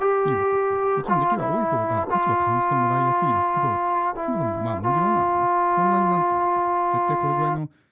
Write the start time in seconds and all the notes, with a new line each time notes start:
0.00 G4
1.08 F4
1.38 E4
2.10 F4
4.15 E4
4.83 F4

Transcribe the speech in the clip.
いいわけですよ。もちろんできれば多い方が価値は感じてもらいやすいですけど、そもそもまあ無料なんでね、そんなになんていうんですか、絶対これぐらいの